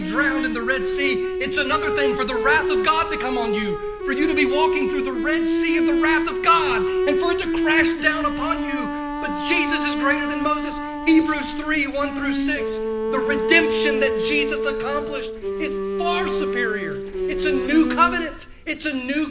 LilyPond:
\new Staff \with { instrumentName = "viola" } { \time 4/4 \tempo 4 = 105 dis'4 fis'2 gis'4 | a'8 fis'8 gis'2 fis'4~ | fis'4 e'2 fis'4~ | fis'4 e'4 d'2~ |
d'1~ | d'4 cis'4 a2~ | a2. g4~ | g2 fis4 b4 | }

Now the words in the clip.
drowned in the Red Sea? It's another thing for the wrath of God to come on you, for you to be walking through the Red Sea of the wrath of God, and for it to crash down upon you. But Jesus is greater than Moses. Hebrews 3 1 through 6 the redemption that Jesus accomplished is far superior. It's a new covenant. It's a new